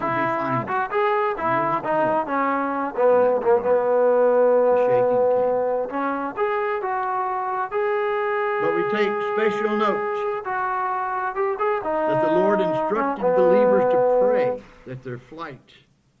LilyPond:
\new Staff \with { instrumentName = "trombone" } { \time 4/4 \tempo 4 = 132 e'4. fis'8 gis'4 e'4 | dis'4 cis'4. b4 ais8 | b1~ | b4 cis'4 gis'4 fis'4~ |
fis'4 gis'2.~ | gis'2. fis'4~ | fis'4 g'8 gis'8 dis'2~ | dis'8 cis'8 b2. | }